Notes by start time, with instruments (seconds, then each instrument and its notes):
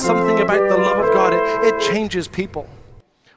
0.00 tuba F3, trombone C4, horn A4, trumpet F5
0.24 trumpet E5
0.48 tuba G3, trombone G4, horn B4, trumpet D5
0.77 trombone F4
0.98 tuba A3, trombone E4, trumpet C5
1.50 horn A4
1.76 horn G#4